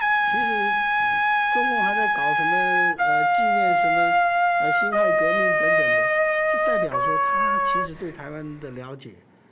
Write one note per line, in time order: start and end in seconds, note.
0.00 2.95 G#5
2.98 4.91 F5
4.91 6.88 D#5
6.92 7.90 C#5